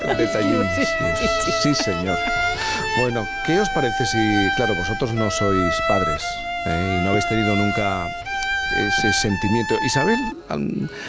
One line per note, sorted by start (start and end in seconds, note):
0.00 2.05 E5
2.05 2.57 F5
2.57 3.08 A5
3.09 5.15 G5
5.15 6.19 E5
6.20 8.24 F5
8.24 9.28 G5
9.29 10.32 A5